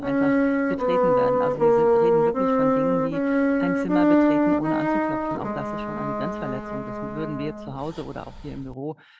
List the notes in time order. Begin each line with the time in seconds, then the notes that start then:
0.00 C#4
0.77 B3
1.58 A#3
2.33 C4
3.10 C#4
3.87 D4
4.61 D#4
5.43 G#3